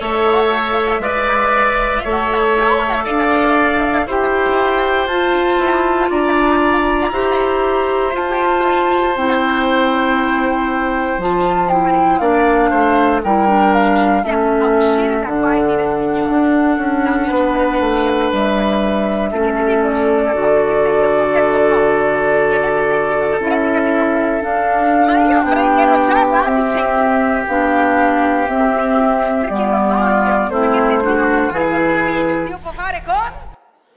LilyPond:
<<
  \new Staff \with { instrumentName = "flute" } { \time 4/4 \tempo 4 = 59 e''2. f''4 | g''4 a''4 ais''2 | a''4 g''2 a''8 g''8 | f''4 g''8 f''8 e''4 fis''4~ |
fis''2 e''4. d''8~ | d''2. e''4 | f''4 g''4 e''4 f''4 | e''4 d''4 c''4 b'4 | }
  \new Staff \with { instrumentName = "oboe" } { \time 4/4 cis''4 d''4 cis''4 d''4 | c''2 d''4 c''4~ | c''1 | d''8 c''8 ais'4 a'2~ |
a'4 b'2 a'4~ | a'1~ | a'4 g'2.~ | g'4. f'8 e'8 fis'8 gis'4 | }
  \new Staff \with { instrumentName = "clarinet" } { \time 4/4 a'4 b'4 a'2 | g'4 f'2 g'4 | f'4 e'2 f'8 e'8 | d'4 e'16 d'8. cis'4 d'4~ |
d'2. cis'4 | fis'2. e'4 | d'2 c'4 d'4 | c'4 b4 c'8 d'8 e'4 | }
  \new Staff \with { instrumentName = "bassoon" } { \time 4/4 a4 gis4 a4 d'4 | e'4 f'8 e'8 d'4 e'4 | f'4 c'2 f4 | ais8 a8 g4 a4 d4 |
d'8 cis'8 b8 a8 g4 a4 | d2. cis'4 | d'4 b4 c'4 b4 | c'4 g4 a4 e4 | }
>>